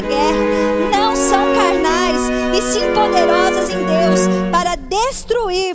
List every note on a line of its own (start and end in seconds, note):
0.00 0.92 G#3
0.00 0.91 D#4
0.00 0.93 G#4
0.00 0.94 B4
0.91 1.85 A#3
0.91 1.83 C#4
0.91 2.77 F#4
0.91 1.86 C#5
1.85 3.70 B3
1.85 2.79 B3
1.85 2.78 D#5
2.77 3.71 G#3
2.77 3.69 F4
2.77 3.68 D5
3.68 4.63 F#3
3.68 4.63 A#3
3.68 4.62 F#4
3.68 4.61 C#5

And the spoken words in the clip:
guerra, não são carnais, e sim poderosas em Deus para destruir